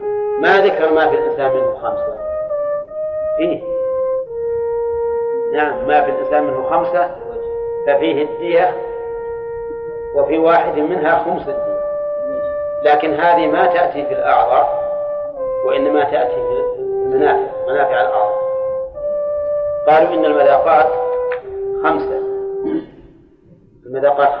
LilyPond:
\new Staff \with { instrumentName = "horn" } { \time 4/4 \tempo 4 = 84 gis'4 ais'4 c''8 d''8 dis''8 d''8 | dis''4 c''4 ais'2 | c''2 ais'2~ | ais'1 |
d''2~ d''8 c''4 d''8~ | d''4. c''4 b'4 g'8~ | g'8 c''2 d''4. | c''4 b'4 g'2 | }